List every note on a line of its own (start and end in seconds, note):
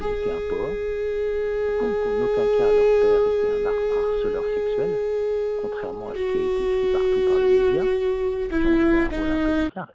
0.00 6.14 G#4
6.14 8.50 F#4
8.50 9.09 E4
9.11 9.70 D#4